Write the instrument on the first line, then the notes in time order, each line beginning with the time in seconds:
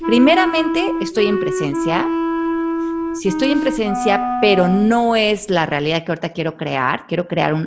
clarinet
0.00 E4
1.11 F#4
1.68 E4
3.22 D#4
3.80 B3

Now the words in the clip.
Primeramente, estoy en presencia. Si estoy en presencia, pero no es la realidad que ahorita quiero crear, quiero crear